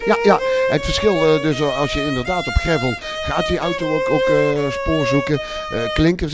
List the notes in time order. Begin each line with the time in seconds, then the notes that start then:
0.00 A#4
0.38 C5
0.76 C#5
1.50 D#5
2.24 F5
3.01 D#5
3.61 C#5
3.79 C5
4.56 C#5
5.33 D#5